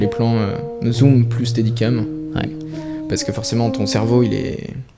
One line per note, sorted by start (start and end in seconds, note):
0.00 0.91 A#3
0.92 1.81 A#2
1.81 2.72 D#3
2.72 3.16 D#4
3.16 3.62 C#4
3.62 4.52 C4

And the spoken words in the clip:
les plans euh, zoom plus steadicam. Ouais. Parce que forcément, ton cerveau, il est